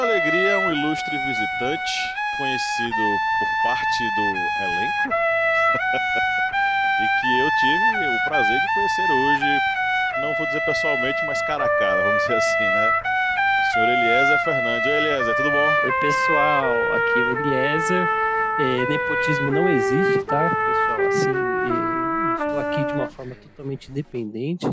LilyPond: \new Staff \with { instrumentName = "trumpet" } { \time 4/4 \tempo 4 = 83 e''4 fis''2 gis''4 | a''2 gis''4 e''4 | fis''4 g''4 a''4 fis''8 g''8 | a''4 g''8 fis''8 e''2 |
d''4 e''4 fis''8 g''8 f''4 | e''4 d''4 c''4 ais'4 | a'2 b'4 g'4 | a'4 g'8 fis'8 e'4 d'4 | }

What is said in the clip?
alegria um ilustre visitante, conhecido por parte do elenco. e que eu tive o prazer de conhecer hoje não vou dizer pessoalmente, mas cara a cara, vamos dizer assim, né? O senhor Eliezer Fernandes. Oi, Eliezer, tudo bom? Oi, pessoal. Aqui é o Eliezer. É, nepotismo não existe, tá, pessoal? Assim, é, eu estou aqui de uma forma totalmente independente,